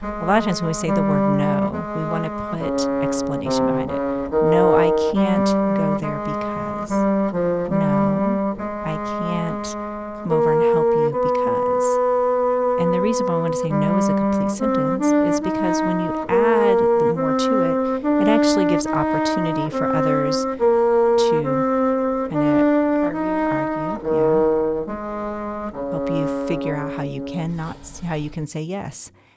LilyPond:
\new Staff \with { instrumentName = "bassoon" } { \time 4/4 \tempo 4 = 70 gis4 g4 gis4 cis4 | c8 cis8 dis4 g4 gis4 | g8 f8 g4 gis2 | ais4 b2. |
g4 c'8 d'8 dis'4 ais4 | c'4 d'4 dis'4 c'4 | ais4 c'4 d'4 dis'4 | dis4 gis4 cis2 | }